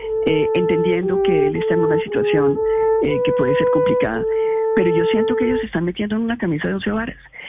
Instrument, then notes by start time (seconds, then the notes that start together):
horn
0.00 A4
1.01 G4
1.54 A4
2.06 G#4
2.54 A4
3.07 B4
4.12 A4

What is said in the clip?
eh, entendiendo que él está en una situación eh, que puede ser complicada. Pero yo siento que ellos se están metiendo en una camisa de once varas.